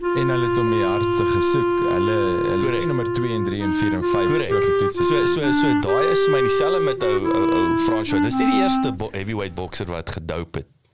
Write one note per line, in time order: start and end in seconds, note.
0.00 3.57 F4
3.57 3.98 D#4
3.98 4.43 F4
4.47 4.92 G4
4.94 5.38 F4
5.38 5.83 D4
5.85 6.97 G4
6.97 7.19 F#4
7.21 8.05 E4
8.05 8.27 D4
8.27 8.95 C4